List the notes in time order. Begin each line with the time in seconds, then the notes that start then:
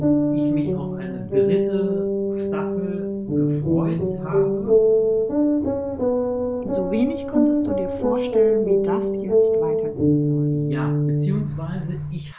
0.00 D4
0.65 F#3
1.30 G3
3.28 D3
3.65 E3
3.99 F#3
4.31 G3
4.66 A3
5.28 D4
5.65 C#4
5.99 B3
6.68 C#4
7.32 D4
7.67 C#4
8.02 B3
8.32 A3
8.65 G3
9.28 A3
9.98 D3